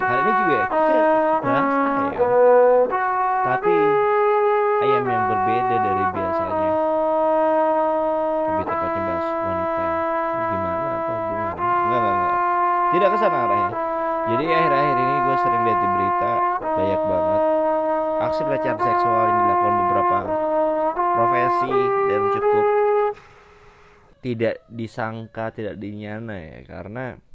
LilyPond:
\new Staff \with { instrumentName = "trombone" } { \time 4/4 \tempo 4 = 83 fis'4 dis'4 cis'4 b4 | fis'4 gis'2 fis'4~ | fis'8 e'8 dis'2. | e'1 |
f'2. e'4 | f'2. dis'4~ | dis'2 f'2 | dis'4 f'4 g'4 gis'4 | }